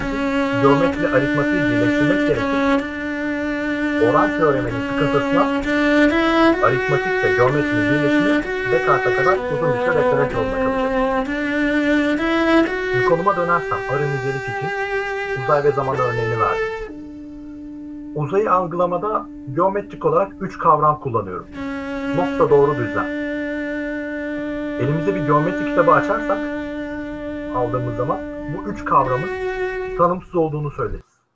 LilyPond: \new Staff \with { instrumentName = "cello" } { \time 4/4 \tempo 4 = 64 cis'4 d'4. cis'8 d'4~ | d'4 cis'4 d'8 e'8 fis'4 | d'4 fis'4 b4 c'4 | d'4 e'8 fis'8 g'2~ |
g'4 a'4 d'2~ | d'2. cis'4 | d'1~ | d'2. fis'4 | }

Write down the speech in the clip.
için geometri ile aritmatiği birleştirmek gerekir. Oran teoreminin sıkıntısından aritmatik ve geometrinin birleşimi Descartes'e kadar uzun bir süre beklemek zorunda kalacaktır. Şimdi konuma dönersem arı nicelik için uzay ve zaman örneğini verdim. Uzayı algılamada geometrik olarak üç kavram kullanıyorum. Nokta doğru düzlem. Elimize bir geometri kitabı açarsak aldığımız zaman bu üç kavramın tanımsız olduğunu söyleriz.